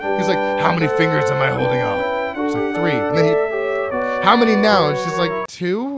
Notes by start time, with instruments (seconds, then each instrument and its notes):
0.00 tuba G3, trombone D4, horn B4, trumpet G5
0.78 tuba A3, trombone A4, horn C5, trumpet F#5
1.54 tuba B3, trombone D4, horn B4, trumpet G5
1.96 tuba C#4, trombone E4
2.34 tuba D4, trombone F#4, horn A4, trumpet F#5
2.54 trombone G4
2.72 trombone A4, horn D5
3.13 tuba A3, trumpet E5
3.50 trombone G4, horn C#5
3.90 tuba B3, trombone F#4, trumpet D5
4.30 horn B4
4.69 tuba F#3, trumpet C#5
5.07 horn A#4
5.28 trombone E4